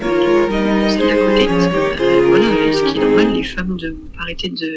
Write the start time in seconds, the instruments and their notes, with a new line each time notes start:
0.00 cello A#3, viola F4, violin A#4 C#5
0.24 cello G#3
0.47 cello G3, viola D#4, violin D#5
0.97 cello G#3, violin G#4 C5
1.20 cello G3
1.45 cello F3, viola C#4, violin C#5
1.71 cello D#3, viola D#4, violin G4
1.97 cello C#3, viola F4, violin G#4 C5
2.23 violin A#4
2.46 cello D#3, viola D#4
2.71 violin G4
2.82 viola C#4
2.93 cello G#2, viola C4, violin D#4 G#4